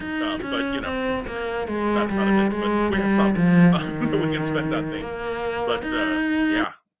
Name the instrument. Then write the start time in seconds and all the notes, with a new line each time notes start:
cello
0.00 D#4
0.41 C#4
0.83 C4
1.27 A#3
1.67 G#3
2.09 G3
2.51 G#3
2.93 G3
3.36 F3
3.76 D#3
5.00 A#3
5.82 D#4